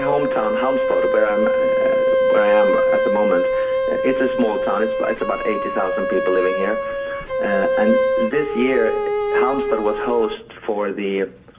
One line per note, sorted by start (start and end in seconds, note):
0.00 5.17 C5
5.18 7.25 C#5
7.28 8.30 C5
8.30 10.37 G#4